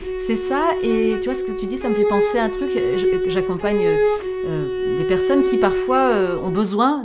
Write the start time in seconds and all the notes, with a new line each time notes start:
0.01 F#4
1.80 G#4
2.37 F#4
3.59 G#4
4.21 F#4